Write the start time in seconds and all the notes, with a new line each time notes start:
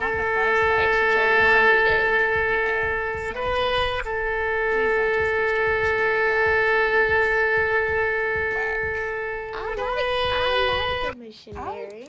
0.00 A4
3.34 B4
4.04 A4
9.77 B4